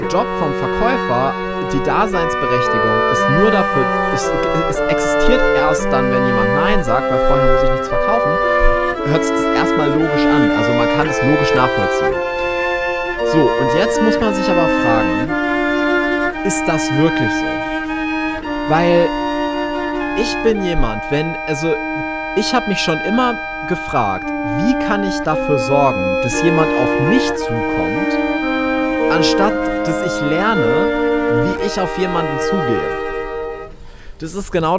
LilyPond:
<<
  \new Staff \with { instrumentName = "oboe" } { \time 4/4 \tempo 4 = 57 cis''2 d''2 | e''8 f''4 d''4 e''4 d''8~ | d''8 e''4 f''4 g''4 a''8~ | a''8 ais''4 a''4 f''4 g''8~ |
g''4 gis''8 ais''4. gis''8 g''8~ | g''1 | gis''2 g''2 | f''2 dis''2 | }
  \new Staff \with { instrumentName = "horn" } { \time 4/4 ais'2 b'2 | cis''8 d''8 c''8 b'4 c''4 d''8~ | d''8 a'4. d''8 c''4.~ | c''8 d''4 c''4 ais'4.~ |
ais'1~ | ais'1 | c''4 ais'2 c''4~ | c''4 ais'2. | }
  \new Staff \with { instrumentName = "cello" } { \time 4/4 fis'2. g'4~ | g'8 a'4 g'2~ g'8 | f'8 e'4 d'8 ais'8 a'8 g'8 f'8~ | f'4~ f'16 d'16 dis'4 f'4 dis'8~ |
dis'4. f'2 dis'8~ | dis'1~ | dis'4 f'4 dis'2~ | dis'4 d'4 g'2 | }
  \new Staff \with { instrumentName = "bassoon" } { \time 4/4 fis2 b8 a8 g8 fis8 | e8 d4 g4 c'4 b8~ | b8 cis'4 d'4 e'4 f'8~ | f'8 ais4 c'4 d'4 dis'8~ |
dis'4. d'2 dis'8~ | dis'2. d'4 | c'4 d'4 dis'8 d'8 c'8 ais8 | gis4 ais4 dis2 | }
>>